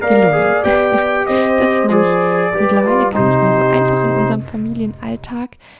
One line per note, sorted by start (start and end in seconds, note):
0.00 0.63 A#3
0.00 0.31 A#4
0.00 1.26 D5
0.00 0.63 F5
0.32 0.63 G#4
0.63 1.26 B3
0.63 1.88 G4
0.63 1.26 G5
1.26 1.88 C4
1.26 2.52 C5
1.26 1.88 D#5
1.88 2.51 F3
1.88 2.52 G#4
1.88 3.14 D5
2.52 3.15 G3
2.52 2.84 G4
2.52 3.14 B4
2.85 3.13 F4
3.13 4.43 C3
3.13 4.38 D#4
3.13 4.39 G4
3.13 4.39 C5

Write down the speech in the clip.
gelungen. Das ist nämlich mittlerweile gar nicht mehr so einfach in unserem Familienalltag,